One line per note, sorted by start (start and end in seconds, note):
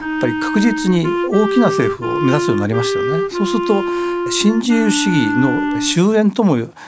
0.00 1.00 D#4
1.00 1.29 F4
1.29 1.96 G4
1.98 2.65 F4
2.70 3.30 G4
3.30 4.64 F4
4.67 5.98 D4